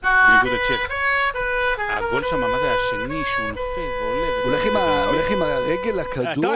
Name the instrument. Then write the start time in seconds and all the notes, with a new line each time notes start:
oboe
0.02 F#4
0.44 B4
0.89 C#5
1.34 B4
1.77 G#4
2.00 A#4
2.21 B4
3.08 C#5
3.55 B4